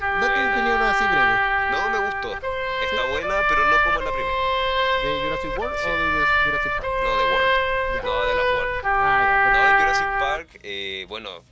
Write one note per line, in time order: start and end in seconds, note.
0.00 2.40 G4
2.43 3.21 C5
3.21 3.99 D5
3.99 5.59 C5
5.61 6.81 D5
6.82 8.02 C5
8.03 8.83 B4
8.83 10.39 G4